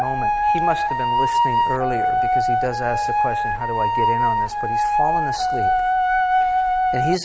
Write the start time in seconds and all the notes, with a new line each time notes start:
0.00 G#5
0.88 A#5
1.77 F#5
2.68 G#5
3.58 A#5
4.49 G#5
5.36 F#5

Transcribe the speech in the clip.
moment. He must have been listening earlier because he does ask the question, How do I get in on this? But he's fallen asleep. And he's